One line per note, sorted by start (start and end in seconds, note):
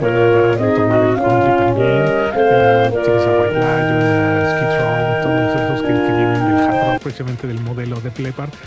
0.00 0.58 A#3
0.00 0.58 F4
0.00 0.58 A#4
0.00 0.57 C#5
0.57 1.16 C4
0.57 1.14 D#4
0.57 0.87 G#4
0.57 1.14 D#5
0.87 1.17 F#4
1.14 2.31 C#4
1.14 1.74 C#4
1.14 1.72 F5
1.20 1.75 F4
1.74 2.32 G3
1.74 2.34 A#4
1.74 2.30 D#5
2.30 2.89 A3
2.30 2.92 C4
2.30 2.92 C5
2.30 2.89 F5
2.89 3.47 A#3
2.89 3.48 F4
2.89 6.69 A#4
2.89 3.51 D5
3.48 5.23 D#3
3.48 5.81 D#4
3.48 5.82 G5
5.24 5.82 D#4
5.82 6.41 D4
5.82 6.39 F4
5.82 6.40 G#5
6.39 6.97 D#4
6.39 6.98 D#4
6.39 6.98 G5
6.69 6.98 C5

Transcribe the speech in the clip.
Van a, van a tomar el country también. Uh, tienes a White Lion, a Skid Row y todos esos que, que, vienen del hard rock, precisamente del modelo de Leppard,